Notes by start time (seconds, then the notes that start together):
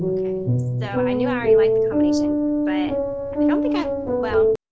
0.00 F#3
0.46 B2
0.93 B3
1.44 A3
1.92 D4
2.88 C#4
3.35 D4
3.82 C#4
4.06 B3
4.31 A3